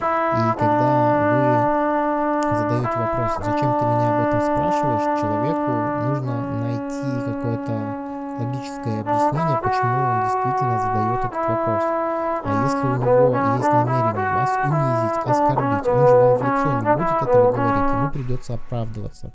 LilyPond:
\new Staff \with { instrumentName = "trombone" } { \time 4/4 \tempo 4 = 106 e'4 d'2.~ | d'4 e'4 d'2~ | d'2. cis'4~ | cis'1 |
d'8 e'8 fis'2. | e'2 cis'4 b8 cis'8 | d'8 e'8 fis'4 e'4 d'8 cis'8 | b4 cis'8. d'16 e'8 b8 cis'4 | }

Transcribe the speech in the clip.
И когда вы задаете вопрос, зачем ты меня об этом спрашиваешь, человеку нужно найти какое-то логическое объяснение, почему он действительно задает этот вопрос. А если у него есть намерение вас унизить, оскорбить, он же вам в лицо не будет этого говорить, ему придется оправдываться.